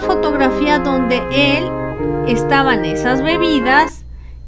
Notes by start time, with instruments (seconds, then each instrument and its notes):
0.00 tuba G#3, trombone C4, horn D#4, trumpet G#4
0.36 tuba G3
0.61 tuba F3, horn F4
1.29 tuba C3, horn D#4
1.95 tuba D3, trombone A#3, horn F4
2.60 tuba D#3, horn D#4, trumpet G4
3.25 tuba G#3, trombone C4, trumpet C5
3.56 trombone C#4, horn F4